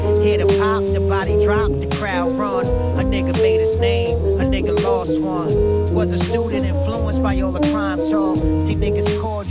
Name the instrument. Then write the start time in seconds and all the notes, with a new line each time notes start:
tuba
0.02 G#3
0.41 G3
1.27 G#3
1.67 C#3
2.11 C4
2.50 B3
2.93 C4
3.35 A3
3.78 A#3
4.22 G3
4.38 C4
4.60 G#3
4.83 A#3
5.03 D#3
5.43 G#3
5.90 F3
6.28 A#3
6.51 C4
6.70 C#4
7.11 C4
7.56 D4
7.98 D#4
8.39 D#3
8.79 G#3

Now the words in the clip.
Hear the pop, the body drop, the crowd run. A nigga made his name, a nigga lost one. Was a student influenced by all the crime talk. See niggas called